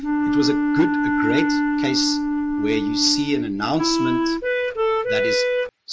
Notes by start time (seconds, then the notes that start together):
0.00 D4
3.76 E4
4.41 B4
4.75 A4
5.05 B4